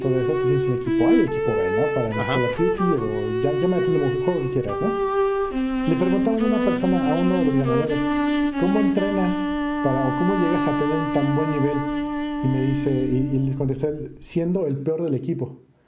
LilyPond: \new Staff \with { instrumentName = "viola" } { \time 4/4 \tempo 4 = 141 fis'2 e'4 a'4~ | a'4 b'4 a'8 g'8 fis'4~ | fis'2. g'4~ | g'4 c'2 b4 |
c'2 ais8 d'4. | cis'4 d'2.~ | d'1~ | d'1 | }